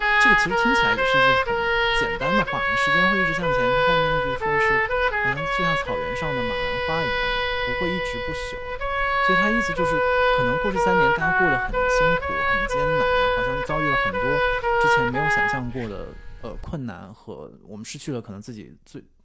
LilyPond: \new Staff \with { instrumentName = "oboe" } { \time 4/4 \tempo 4 = 123 gis'4 ais'4 c''4 ais'4~ | ais'8 c''8 cis''2 b'4~ | b'4 a'4 b'8 gis'8 cis''4 | b'1~ |
b'2 cis''2 | b'2 ais'4 fis'4 | b'4 cis''4 b'2 | cis''4 b'4 ais'4 gis'4 | }